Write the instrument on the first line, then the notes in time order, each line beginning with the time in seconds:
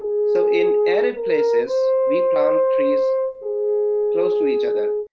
horn
0.00 G#4
1.15 A#4
1.66 C5
3.41 G#4